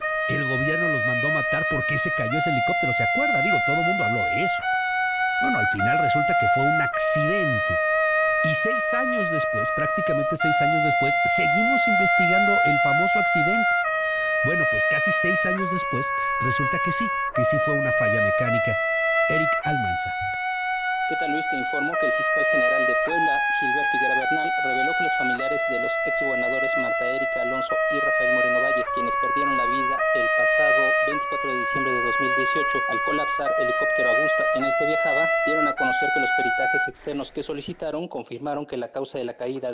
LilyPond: \new Staff \with { instrumentName = "trumpet" } { \time 4/4 \tempo 4 = 52 dis''2 f''2 | fis''4 f''4 dis''2~ | dis''4 f''2. | dis''4. cis''4. dis''4 |
e''4 fis''2 dis''4 | gis''4 fis''4 e''2 | dis''4 cis''4 dis''4 cis''4~ | cis''4 dis''4 e''4 fis''4 | }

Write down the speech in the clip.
el gobierno los mandó matar porque se cayó ese helicóptero. ¿Se acuerda? Digo, todo el mundo habló de eso. Bueno, al final resulta que fue un accidente. Y seis años después, prácticamente seis años después, seguimos investigando el famoso accidente. Bueno, pues casi seis años después, resulta que sí, que sí fue una falla mecánica. Eric Almanza. ¿Qué tal Luis? Te informo que el fiscal general de Puebla, Gilberto Higuera Bernal, reveló que los familiares de los exgobernadores Marta Erika Alonso y Rafael Moreno Valle, quienes perdieron la vida el pasado 24 de diciembre de 2018 al colapsar helicóptero Augusta en el que viajaba, dieron a conocer que los peritajes externos que solicitaron confirmaron que la causa de la caída